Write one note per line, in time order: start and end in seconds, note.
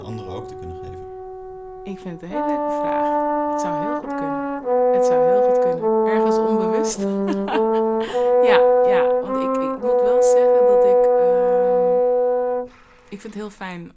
0.00 2.30 F#4
2.30 4.03 D4
4.04 4.62 C#4
4.62 5.77 B3
5.77 6.93 A3
6.93 7.49 G3
7.49 8.07 A3
8.11 9.25 B3
9.25 9.78 C4
9.78 12.67 B3